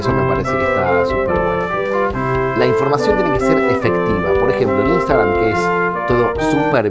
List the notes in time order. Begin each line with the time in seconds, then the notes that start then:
0.00 E4 G4 C5
0.06 C3
0.44 C4 G4 C5 E5
0.63 B3
0.85 A3 C4 F5
1.08 G3 E5
1.27 F3 A4 D5
1.70 G3 G4 B4
1.92 F4
2.13 C3 E4 G4 C5
2.55 A3 A4
2.96 B3 D4 D5
3.20 G4
3.39 C4 E5
3.61 B3
3.80 F3 C4 A4 D5
4.22 G3 B3 G4
4.64 C4 E5
4.87 A#3
5.07 A3 F4 F5
5.50 F3 F4 A4
5.92 A#3 A#4 D5
6.37 D#3 D#4 G5
6.55 D4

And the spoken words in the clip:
eso me parece que está súper bueno. La información tiene que ser efectiva. Por ejemplo, en Instagram, que es todo súper